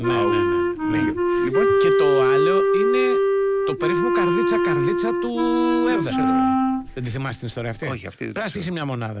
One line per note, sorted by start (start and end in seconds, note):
0.00 0.75 F4
0.75 1.13 D#4
1.13 1.50 F4
1.50 3.78 G4
3.78 5.30 F4
5.34 6.07 E4
6.07 6.83 C4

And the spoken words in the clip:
Ναι, Αου. ναι, ναι, ναι, ναι. Λέγε. Λοιπόν, Και το άλλο είναι το περίφημο καρδίτσα καρδίτσα του Δεν Εύερτ. ξέρω, ρε. Δεν τη θυμάσαι την ιστορία αυτή; Όχι, αυτή δεν Πρέπει να τη στήσει μια μονάδα